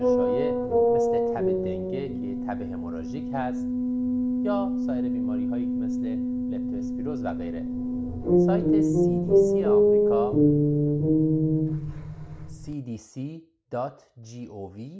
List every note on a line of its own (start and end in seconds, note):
0.00 0.69 B3
0.70 1.37 A#3
1.37 2.06 F#3
2.06 8.27 B3
8.27 8.61 F3
8.61 8.93 D#3
8.93 9.28 F3
9.29 9.62 G3
9.62 10.31 G#3
10.32 11.00 D3
11.00 11.69 D#3